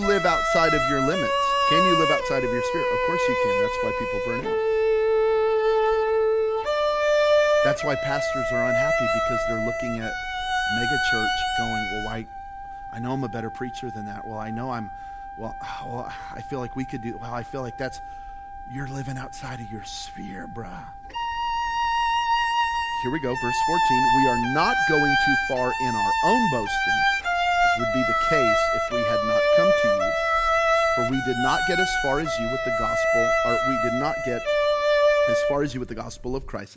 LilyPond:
\new Staff \with { instrumentName = "violin" } { \time 4/4 \tempo 4 = 54 e''4 cis''4 b'2 | a'2 d''4 e''4~ | e''4 fis''2 g''4~ | g''1~ |
g''2. ais''4~ | ais''4 a''4 g''4 a''4 | g''8 f''8 e''4 d''4 e''4 | fis''4 e''2 d''4 | }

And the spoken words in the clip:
live outside of your limits? Can you live outside of your sphere? Of course you can. That's why people burn out. That's why pastors are unhappy because they're looking at mega church going, well, why? I know I'm a better preacher than that. Well, I know I'm, well, well, I feel like we could do, well, I feel like that's, you're living outside of your sphere, bruh. Here we go, verse 14. We are not going too far in our own boasting as would be the case if we had not come to you. For we did not get as far as you with the gospel, or we did not get as far as you with the gospel of Christ.